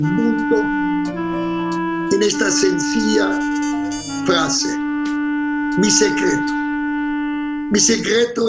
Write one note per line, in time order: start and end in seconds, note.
0.00 1.13 D4
1.13 2.29 E4
2.29 4.02 D4
4.04 4.58 C#4
4.58 8.04 D4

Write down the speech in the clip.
mundo en esta sencilla frase. Mi secreto. Mi secreto